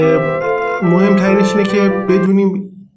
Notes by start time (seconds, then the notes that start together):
0.00 C4 G4 C5 E5
0.22 B3
0.40 A3 F4 F5
0.61 B4
0.80 G3 G4 C5 E5
1.23 F3 A4 D5
1.65 G3 G4 B4
1.88 F4
2.06 E4 C5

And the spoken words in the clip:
مهمترینش اینه که بدونیم